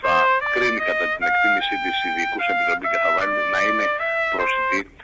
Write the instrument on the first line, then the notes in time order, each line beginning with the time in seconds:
trumpet
0.02 C5
0.40 D5
0.78 D#5
1.20 F5
1.59 G5
2.39 F5
2.83 E5
3.20 D5
3.99 E5
4.38 C5